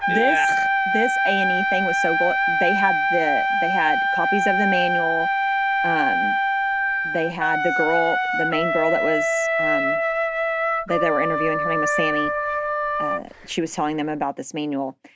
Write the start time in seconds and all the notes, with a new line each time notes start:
0.00 G5
7.39 F#5
8.51 E5
10.88 D5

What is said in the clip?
this Ugh. this A&E thing was so good. They had the they had copies of the manual. Um they had the girl, the main girl that was um that they were interviewing, her name was Sammy. Uh, she was telling them about this manual,